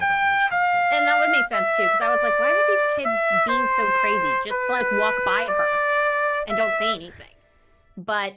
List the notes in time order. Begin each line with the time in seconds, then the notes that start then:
0.00 G5
0.50 F5
1.51 E5
2.00 D5
3.04 E5
3.48 C5
4.49 B4
5.47 D5
6.48 E5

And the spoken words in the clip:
about his childhood. And that would make sense too, because I was like, why are these kids being so crazy? Just like walk by her and don't say anything. But